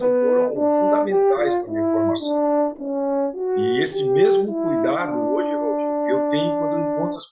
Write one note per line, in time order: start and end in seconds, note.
0.00 0.54 B3
0.55 1.09 D4
1.09 1.37 G4
1.37 1.65 F4
1.67 2.20 E4
2.20 2.75 D4
2.78 3.33 C#4
3.33 3.89 F#4
3.91 4.46 G4
4.46 4.98 E4
4.98 7.20 D4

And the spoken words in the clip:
que foram fundamentais para minha formação. E esse mesmo cuidado hoje, Valdir, eu tenho quando eu encontro as